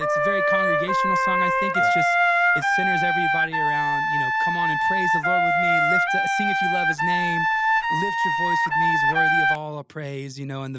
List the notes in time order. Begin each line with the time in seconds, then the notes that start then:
0.00 D5
0.87 C5
1.74 F5
2.61 G5
3.52 A5
5.23 F5
6.07 G5
6.98 A5
7.82 A#5
8.70 A5
9.14 G5